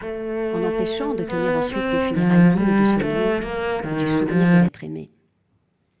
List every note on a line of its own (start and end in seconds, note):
0.01 1.28 A3
1.28 1.71 B3
1.71 2.14 C4
2.15 2.57 F3
2.57 3.00 G3
3.02 3.42 A3
3.42 3.83 A#3
3.83 4.26 D#3
4.30 4.69 F3